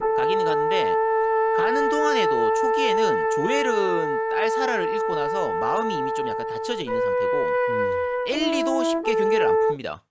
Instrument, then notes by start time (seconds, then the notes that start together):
horn
0.00 A4
6.86 B4
8.33 E4
9.03 A4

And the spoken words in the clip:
가기는 가는데 가는 동안에도 초기에는 조엘은 딸 사라를 잃고 나서 마음이 이미 좀 약간 닫혀져 있는 상태고 음. 엘리도 쉽게 경계를 안 풉니다.